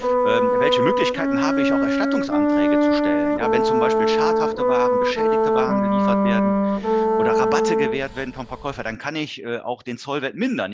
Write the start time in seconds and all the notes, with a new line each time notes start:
0.00 B3
1.14 C#4
2.29 D4
3.39 A3
4.56 B3
5.15 A3
5.67 G3
6.82 A3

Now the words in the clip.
Ähm, welche Möglichkeiten habe ich auch Erstattungsanträge zu stellen? Ja, wenn zum Beispiel schadhafte Waren, beschädigte Waren geliefert werden, oder Rabatte gewährt werden vom Verkäufer, dann kann ich äh, auch den Zollwert mindern.